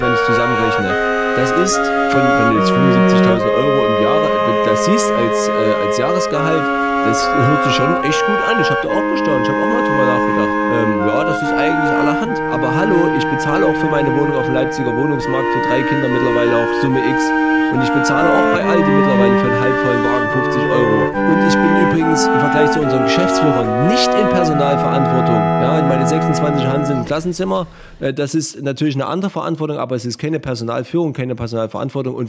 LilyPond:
<<
  \new Staff \with { instrumentName = "clarinet" } { \time 4/4 \tempo 4 = 71 fis''2 f''4 dis''4~ | dis''2.~ dis''8 f''8~ | f''4. g''4 gis''4.~ | gis''4 f''4. g''4.~ |
g''2 ais''4. gis''8 | g''4 f''4 ais''4 a''4~ | a''4 g''4 fis''4 e''4 | dis''4 e''2. | }
  \new Staff \with { instrumentName = "saxophone" } { \time 4/4 cis''4 dis''4. cis''4. | c''2.~ c''8 cis''8~ | cis''2~ cis''8 c''4.~ | c''4. ais'2~ ais'8~ |
ais'1~ | ais'4. c''8 d''2~ | d''8 c''8 b'4 a'4 g'8 fis'8~ | fis'4 gis'2. | }
  \new Staff \with { instrumentName = "clarinet" } { \time 4/4 ais'4 gis'2 ais'4 | gis'1~ | gis'4. ais'4 dis'4.~ | dis'4. d'4 dis'4.~ |
dis'2 f'8 dis'8 f'4 | dis'4 d'4 g'2 | fis'4 d'4 c'4 cis'4 | b1 | }
  \new Staff \with { instrumentName = "cello" } { \time 4/4 ais4 c'4 cis'4 fis4 | gis2.~ gis8 cis'8~ | cis'8 c'4 ais4 gis4.~ | gis4. ais4 dis4.~ |
dis2 d'2 | dis'4 ais8 a8 g4 d'4 | d4 g4 a4 ais4 | b4 e2. | }
>>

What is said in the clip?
wenn ich es zusammenrechne. Das ist von, wenn du jetzt 75.000 Euro im Jahr, wenn das siehst als, äh, als Jahresgehalt, das hört sich schon echt gut an. Ich habe da auch gestaunt, ich habe auch mal drüber nachgedacht. Ähm, ja, das ist eigentlich allerhand. Aber hallo, ich bezahle auch für meine Wohnung auf dem Leipziger Wohnungsmarkt für drei Kinder mittlerweile auch Summe X. Und ich bezahle auch bei Aldi mittlerweile für einen halbvollen Wagen 50 Euro. Und ich bin übrigens im Vergleich zu unseren Geschäftsführern nicht in Personalverantwortung. Ja, meine 26 Hand sind im Klassenzimmer. Äh, Das ist natürlich eine andere Verantwortung, aber es ist keine Personalführung, keine Personalverantwortung und